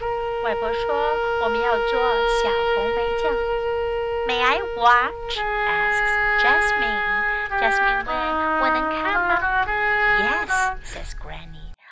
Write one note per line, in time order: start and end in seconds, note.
0.00 5.35 A#4
5.35 7.49 G#4
7.49 8.03 G4
8.06 9.12 D#4
9.12 9.39 F4
9.41 9.66 F#4
9.66 10.46 G#4
10.47 10.74 F#4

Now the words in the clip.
外婆说：“我们要做小红莓酱。” May I watch? asks Jasmine. Jasmine 问：“我能看吗？” Yes, says Granny.